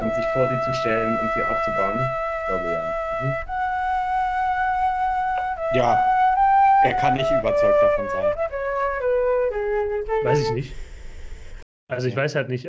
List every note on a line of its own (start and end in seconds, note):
0.00 3.45 E5
3.46 5.56 F#5
5.56 5.83 E5
5.83 6.35 F#5
6.35 6.88 G5
6.89 7.16 F#5
7.16 7.43 E5
7.43 7.96 D5
7.96 8.20 C#5
8.20 8.34 D5
8.35 8.49 E5
8.50 9.00 C#5
9.00 9.50 B4
9.50 10.03 G#4
10.07 10.60 A4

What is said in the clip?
und sich vor sie zu stellen und sie aufzubauen. Ich glaube ja. Mhm. Ja, er kann nicht überzeugt davon sein. Weiß ich nicht. Also ich weiß halt nicht.